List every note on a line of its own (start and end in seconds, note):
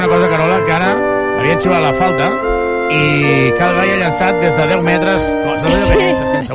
0.00 0.80 A3
0.00 0.82 E4
0.00 0.80 A4
0.00 0.85 C5
0.80 1.62 B3
0.80 1.62 D4
0.80 2.40 G4
0.80 1.62 D5
1.62 2.40 C4
1.62 3.20 C4
1.62 2.42 E5
2.40 3.20 A3
2.40 4.02 F4
2.40 3.21 F5
3.20 3.60 A#3
3.20 4.82 A#3
3.20 4.00 D5
3.61 4.01 C4
4.00 4.83 D4
4.00 5.61 A#4
4.00 4.80 F5
4.82 5.22 D#4
4.82 6.41 D#4
4.82 5.63 G5
5.23 5.62 D4
5.61 6.41 C4
5.61 6.41 C5
5.61 6.41 A5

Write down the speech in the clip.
una cosa, Carola, que ara havien xiulat la falta i Cal Gai ha llançat des de 10 metres, com- saps allò que Sí. llença sense